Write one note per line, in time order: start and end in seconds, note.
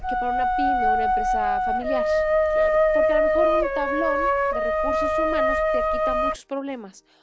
0.00 1.81 F#5
1.81 3.62 D#5
3.62 4.52 C#5
4.52 6.34 D#5